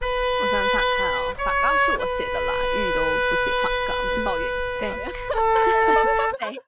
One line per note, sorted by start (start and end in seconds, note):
0.01 1.34 B4
1.38 1.98 C#5
1.98 5.32 B4
5.33 6.33 A4